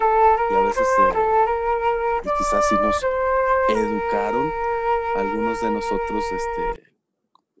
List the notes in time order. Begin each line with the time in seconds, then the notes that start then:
0.00 A4
0.36 A#4
0.75 C5
1.14 A4
1.46 A#4
2.25 D5
3.01 C5
3.74 A#4